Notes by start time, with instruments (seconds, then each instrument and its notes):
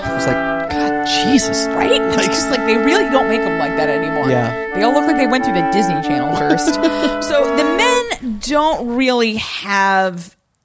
0.00 bassoon E3, clarinet C#4, oboe G4, flute E5
0.67 bassoon D3, clarinet D4, oboe A4, flute F#5
1.34 bassoon A3, clarinet C#4, flute E5
4.67 clarinet D4, bassoon D4, flute F#5
5.35 bassoon C#4, clarinet E4, flute G5
6.01 bassoon D4, clarinet D4, flute F#5
6.67 bassoon G#3, oboe B4, flute E5
7.35 bassoon A#3, clarinet C#4, oboe C#5